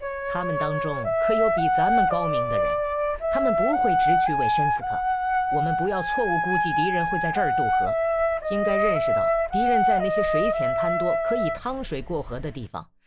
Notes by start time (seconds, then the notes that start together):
0.00 C#5
1.04 E5
1.57 F#5
2.10 D5
3.19 E5
3.73 F#5
4.25 G#5
4.80 F#5
5.86 G#5
7.33 F#5
7.86 E5
8.41 D#5
8.93 E5
9.49 F#5
9.99 D#5
10.52 E5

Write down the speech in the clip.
他们当中可有比咱们高明的人。他们不会直取韦申斯克。我们不要错误估计敌人会在这儿渡河，应该认识到敌人在那些水浅滩多、可以趟水过河的地方。